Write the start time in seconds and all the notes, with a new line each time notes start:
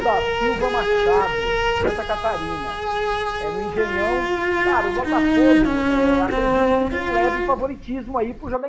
0.00 A#4
0.61 G#4
1.20 A#4
1.87 G#4
3.77 F4
5.04 D#4
5.65 C#4
6.31 C4
6.91 F4